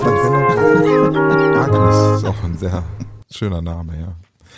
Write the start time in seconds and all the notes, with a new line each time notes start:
0.00 C#3 F4 G#4 C#5
0.31 C5
0.56 D#3 A#3 A#4
0.85 C4 G#4
1.11 C#4 G4 A#4
1.66 G#2 C4 D#4 G#4